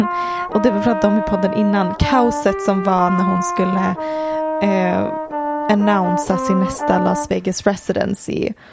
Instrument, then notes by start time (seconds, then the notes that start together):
trombone
0.00 F4
0.51 D#4
1.99 D4
2.46 G4
2.98 F4
3.95 D#4
5.29 D4
5.79 D#4
6.01 D4
6.29 C4
6.79 D4